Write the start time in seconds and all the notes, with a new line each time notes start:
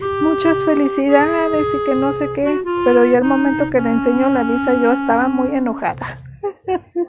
0.00 G4
1.05 G#4
2.42 F#4
2.63 F4
3.19 D#4
3.74 C#4